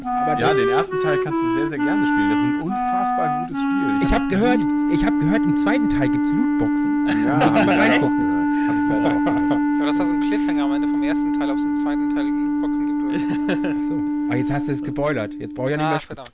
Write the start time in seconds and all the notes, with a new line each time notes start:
0.00 B3
0.41 G4
0.87 F#4
1.26 E4
1.75 D4
2.66 B3
3.49 C#4
4.40 D4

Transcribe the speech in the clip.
Nee. Aber ja, den ersten Teil kannst du sehr, sehr gerne spielen. Das ist ein unfassbar gutes Spiel. Ich, ich habe hab gehört, ich habe gehört, im zweiten Teil gibt's Lootboxen. Ja, muss ich mal reingucken. Gehört. Hab ich leider auch gehört. Ich glaube, das war so ein Cliffhanger am Ende vom ersten Teil, ob es im zweiten Teil Lootboxen gibt oder so. Ach so. Ah, jetzt hast du es geboilert. Jetzt brauche ich ja nicht ah, mehr.